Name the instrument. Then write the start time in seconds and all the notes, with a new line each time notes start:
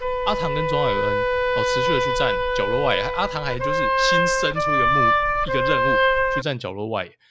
oboe
0.00 B4
3.59 C5
4.55 D5
5.47 C5